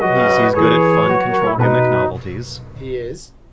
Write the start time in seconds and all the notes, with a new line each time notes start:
0.00 F#3 F#4 B4 D#5
0.53 E3 G#4 C#5
1.04 F#3 F#4
1.29 A#4
1.45 E4
1.57 B2 D#4 F#4 B4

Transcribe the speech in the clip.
He's Uh, he's good at fun control gimmick novelties. He is.